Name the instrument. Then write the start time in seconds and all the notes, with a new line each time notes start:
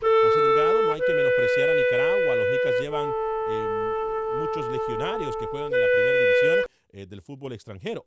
clarinet
0.02 A4
0.98 B4
2.85 A4
5.70 B4